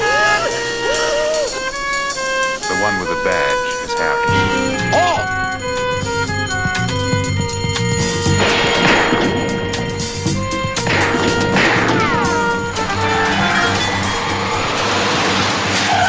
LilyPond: \new Staff \with { instrumentName = "oboe" } { \time 4/4 \tempo 4 = 139 gis'4 ais'2~ ais'8 c''8 | cis''4 c''4 gis'4 b'4~ | b'4 ais'2 gis'4 | fis'4 b'4 ais'8 gis'8 fis'4 |
b'4 ais'2.~ | ais'1 | c''4 ais'2~ ais'8 a'8 | ais'4. a'16 g'16 a'4 f'4 | }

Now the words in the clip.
The one with the badge is Harry.